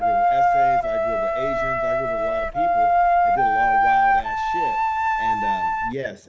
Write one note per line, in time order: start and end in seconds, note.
0.00 0.81 F5
0.81 2.50 E5
2.53 3.36 F5
3.36 4.21 G5
4.23 5.92 A5